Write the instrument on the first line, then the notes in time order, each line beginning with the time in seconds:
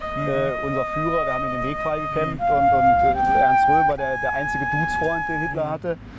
flute
0.00 D#5
2.38 F5
3.13 G5
3.97 G#5